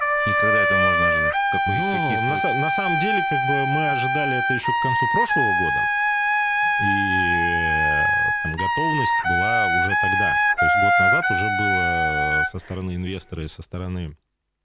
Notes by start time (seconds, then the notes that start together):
0.00 D5
1.32 G5
4.62 A#5
5.27 G#5
8.57 A#5
9.23 F#5
9.89 G#5
10.57 F5
11.21 F#5